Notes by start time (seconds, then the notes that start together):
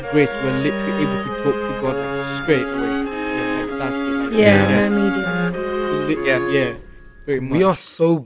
0.00 A#3 A#4 C#5 F5
0.32 G#3
0.59 G3 D#5
1.23 G#3 G#4 C5
1.82 C#3 C#5 F5
2.45 C#4 G#4
2.77 F#5
3.05 C4 G#5
3.12 D#4
3.68 C#4 F5
4.30 C4 D#4 G#5
4.90 C#4 F5
5.22 F3 G#4 C#5
5.51 G#3 F#4 C5 D#5
6.11 C#3 F4 G#4 C#5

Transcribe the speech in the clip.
grace we are literally able to talk to God like straight away. Yeah. Like that's it. Like Yeah. Yeah. No Yes. medium. yeah. he lit. Yes. Yeah. We are so